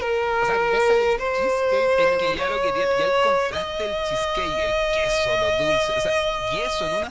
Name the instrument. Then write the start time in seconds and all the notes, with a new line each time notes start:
violin
0.00 A#4
1.18 C5
2.37 C#5
3.52 D#5